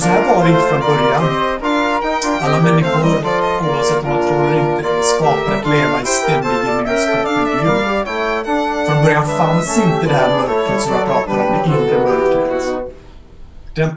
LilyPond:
<<
  \new Staff \with { instrumentName = "violin" } { \time 4/4 \tempo 4 = 149 ais'4 c''4 d''4 dis''4 | f''4 g''2 f''8 dis''8 | d''8 dis''8 d''4 ais'2 | d''4 e''4 f''4 g''4 |
a''4 g''4 f''8 e''8 f''4 | g''4 fis''2 e''4~ | e''4 d''4 cis''4 d''8 cis''8 | b'4 a'4 g'4 fis'4 | }
  \new Staff \with { instrumentName = "flute" } { \time 4/4 f'2 ais'4 c''4 | ais'2 dis''8 d''8 c''8 ais'8 | a'4 ais'4 f'2 | ais'2 a'4 g'4 |
c''8 d''8 e''4 d''2 | cis''4 a'2 b'4 | a'8 g'8 fis'8 gis'8 a'2 | g'4 fis'4. e'4 dis'8 | }
  \new Staff \with { instrumentName = "trombone" } { \time 4/4 d'4 f'2 g'4 | f'4 dis'8 f'8 g'4 c'4 | f'2 d'2 | f'4 g'4 f'4 c''8 ais'8 |
a'4 ais'8 a'4. ais'8 g'8 | e'4 d'2. | cis'4 d'4 e'4 fis'8 e'8 | d'4 c'8 b2~ b8 | }
  \new Staff \with { instrumentName = "bassoon" } { \time 4/4 ais4 a4 ais4 c'4 | d'4 dis'8 d'8 c'8 ais8 a8 g8 | f4 ais4 ais,2 | ais4 a8 g8 d'4 e'4 |
f'4 cis'4 d'4 g4 | a4 d'2 gis4 | a4 b4 a8 g8 fis4 | g8 fis8 e8 dis8 e4 b,4 | }
>>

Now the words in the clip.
så här var det inte från början. Alla människor, oavsett om man tror eller inte, är skapade att leva i ständig gemenskap med Gud. Från början fanns inte det här mörkret som jag pratar om, det inre mörkret. Den